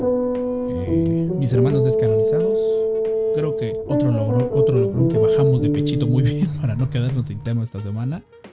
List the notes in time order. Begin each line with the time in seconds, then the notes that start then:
0.00 B3
0.87 E3
1.28 F#3
1.52 G3
1.70 A3
3.89 D4
4.11 C#4
4.29 B3
4.50 A3
4.71 G3
4.96 E3
5.13 A3
5.58 D3